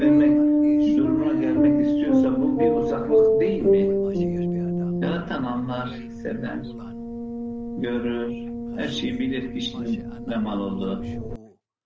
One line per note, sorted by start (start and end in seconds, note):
0.00 1.03 D4
1.03 1.55 D#4
1.56 2.07 D4
2.07 2.57 C4
2.57 3.08 A#3
3.08 3.60 A3
3.63 4.14 G3
4.14 5.17 F3
5.17 11.36 A#3